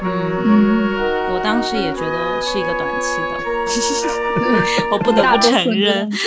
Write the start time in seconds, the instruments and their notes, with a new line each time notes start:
0.00 bassoon F#3, clarinet F#4, oboe A#4, flute C#5
0.96 bassoon D#3, flute F#5
1.46 bassoon D#4
1.71 bassoon C#4
1.94 bassoon B3, oboe D#5, flute G#5
2.45 clarinet F4, oboe C#5
3.44 bassoon A#3, flute A#5
4.02 oboe D5
4.99 bassoon F4, oboe C5, flute A5
5.25 oboe D5, flute G5
5.37 bassoon E4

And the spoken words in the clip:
嗯嗯，我当时也觉得是一个短期的，我不得不承认，